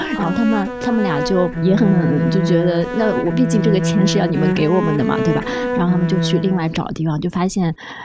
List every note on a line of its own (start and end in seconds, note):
0.00 0.22 D#4
0.23 0.65 C#4
0.65 1.52 B3
1.54 2.82 E3
2.82 3.25 B3
3.29 4.34 E3
4.34 4.55 F#3
4.58 4.99 G#3
4.99 5.42 A3
5.43 5.86 B3
5.86 6.73 E3